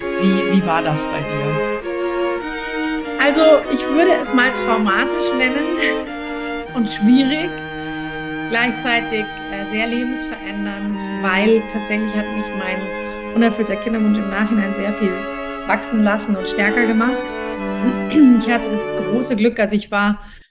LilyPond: <<
  \new Staff \with { instrumentName = "violin" } { \time 4/4 \tempo 4 = 99 cis''4 dis''2 cis''4 | fis''4 f''4 dis''4 f''4 | d''4 dis''4 f''4 g''4~ | g''1~ |
g''2 ais''4 gis''4~ | gis''2 dis''4 e''4~ | e''2. fis''4~ | fis''4 e''4. d''4. | }
  \new Staff \with { instrumentName = "violin" } { \time 4/4 gis'4. ais'8 c''4 ais'4~ | ais'4. gis'8 fis'4 b'4 | ais'4. a'8 ais'2~ | ais'1~ |
ais'2. c''4~ | c''2. cis''4~ | cis''2. a'4 | b'2 a'2 | }
  \new Staff \with { instrumentName = "viola" } { \time 4/4 f'4 dis'4 gis'4 f'4 | dis'4 d'4 dis'4 gis'8 fis'8 | f'4 dis'4 d'4 dis'4~ | dis'1~ |
dis'1~ | dis'2 gis'2~ | gis'2. fis'8 e'8 | d'2 cis'4 fis'4 | }
  \new Staff \with { instrumentName = "cello" } { \time 4/4 cis'4 c'4 gis4 ais4 | dis'4 ais4 b4 gis4 | ais4 c'4 ais4 dis4~ | dis1 |
dis'2 g4 gis4~ | gis2. cis'4~ | cis'2. d'8 cis'8 | b8 a8 g4 a4 d4 | }
>>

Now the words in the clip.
Wie, wie war das bei dir? Also ich würde es mal traumatisch nennen und schwierig gleichzeitig äh, sehr lebensverändernd, weil tatsächlich hat mich mein unerfüllter Kinderwunsch im Nachhinein sehr viel wachsen lassen und stärker gemacht. Ich hatte das große Glück, also ich war